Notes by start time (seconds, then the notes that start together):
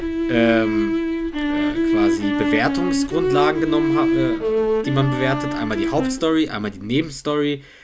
0.00 E4
1.33 D4
1.74 E4
2.21 D4
2.62 C#4
3.10 F#4
3.53 E4
4.40 A3
4.84 D4
5.74 E4
5.96 C4